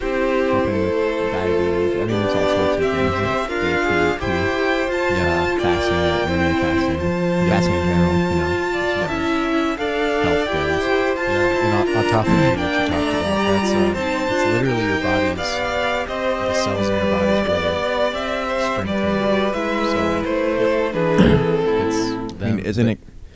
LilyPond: <<
  \new Staff \with { instrumentName = "violin" } { \time 4/4 \tempo 4 = 86 c''2. d''4 | e''4 f''4 g''4 a''4 | g''2 a''2~ | a''2 f''4 g''4 |
a''4 ais''8 a''8 g''8 ais''4. | a''4 g''4 f''4 dis''4 | d''2 e''4 d''4 | e''4 c''4 b'8 a'4. | }
  \new Staff \with { instrumentName = "violin" } { \time 4/4 g'4 a'2 g'4~ | g'4 f'4 c''2 | d''4 c''2.~ | c''8 d''8 e''4 d''4. c''8~ |
c''4 ais'8 c''8 d''2 | c''4 ais'8 c''8 d''4 c''4 | b'4 d''4. c''8 b'4~ | b'4. a'8 gis'4 e'4 | }
  \new Staff \with { instrumentName = "viola" } { \time 4/4 e'2 f'4 d'4 | c'8 c''8 ais'8 gis'8 g'4 f'4~ | f'4 e'4 f'2~ | f'4 e'4 a'4 g'4 |
f'4. e'8 d'4 g'8 f'8 | dis'8 f'8 g'2.~ | g'2.~ g'8 fis'8 | e'2 d'8 c'4. | }
  \new Staff \with { instrumentName = "cello" } { \time 4/4 c'4 a2 b4 | c'4 d'4 e'4 f'4 | ais4 c'4 f2 | f'4 cis'4 d'4 e'4 |
f'8 e'8 d'8 c'8 ais8 a8 g4 | c'8 d'8 dis'4 b4 c'4 | g4 b4 c'4 g4 | gis4 a4 e4 a,4 | }
>>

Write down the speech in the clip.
helping with diabetes i mean there's all sorts of things Mhm. that they attribute to yeah uh, fasting or intermittent fasting Yep. fasting in general you know as Yep. far as health goes Yeah, and au- autophagy, which you talked about, that's uh, it's literally your body's, the cells in your body's way of spring cleaning. So, Yep. it's I mean, isn't it